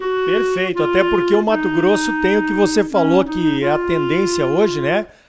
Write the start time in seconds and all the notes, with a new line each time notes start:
0.00 F#4
0.73 F4
1.46 D#4
2.90 C#4
3.24 D#4
3.59 F4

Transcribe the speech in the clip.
Perfeito, até porque o Mato Grosso tem o que você falou que é a tendência hoje, né?